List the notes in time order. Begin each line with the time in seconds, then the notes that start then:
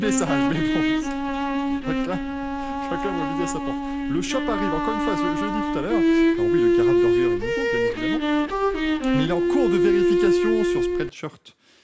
0.00 C4
0.26 C#4
0.54 D#4
1.02 C#4
1.82 C4
2.09 C#4
4.29 D4
5.90 E4
6.36 F4
7.41 A#4
7.96 D#4
8.20 D4
8.49 G4
8.74 D#4
9.00 C4
9.26 F4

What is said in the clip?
messages, mais bon, chacun, chacun voit midi à sa porte. Le shop arrive, encore une fois, je, l'ai dit tout à l'heure. Alors oui, le Garage Burger est nouveau, bien évidemment, mais il est en cours de vérification sur Spreadshirt.